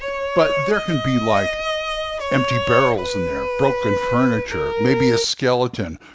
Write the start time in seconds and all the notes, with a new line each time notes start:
0.00 C#5
0.73 D#5
2.19 C#5
2.97 B4
4.50 A#4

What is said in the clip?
But there can be like empty barrels in there, broken furniture, maybe a skeleton,